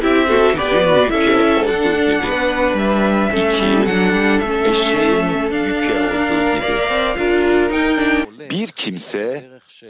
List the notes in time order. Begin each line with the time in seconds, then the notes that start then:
0.00 C4 E4 G4 E5
0.27 F#4 A4
0.53 B3 G4 B4 D5
0.84 F#4
1.08 C#4 E4 A4 E5
1.65 D4 F#5
2.20 B3 B4
2.73 G3 E5
3.30 A3 C#4 A4
3.59 G3
3.85 F#3 D4 F#5
4.13 G3
4.39 A3 C#4 E5
5.50 D4 F5
6.08 A#4
6.60 A#3 A#4 D5
6.88 C4
7.16 D4 F4 A#4
7.69 D#4 G5
7.96 D4